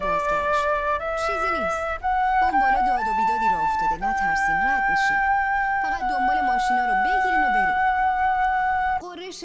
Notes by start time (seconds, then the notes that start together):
0.00 D5
0.99 E5
2.00 F#5
2.51 G5
2.75 F#5
2.96 A5
4.00 G5
5.99 F#5